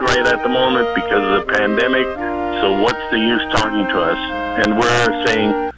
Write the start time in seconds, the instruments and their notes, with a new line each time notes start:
0.00 bassoon D#4, clarinet G4, oboe A#4, flute G5
0.20 clarinet G#4
0.38 clarinet A#4, oboe D#5
0.70 bassoon A#3, flute F5
1.09 clarinet G#4, oboe D5
1.43 bassoon C4, clarinet G4, oboe C5, flute D#5
2.14 bassoon D4, clarinet F4, oboe A#4, flute F5
2.87 bassoon D#4, clarinet D#4, flute G5
3.60 bassoon C4, oboe C5
4.28 bassoon G#3, flute F5
5.00 bassoon A#3, clarinet D4, oboe A#4
5.36 flute G5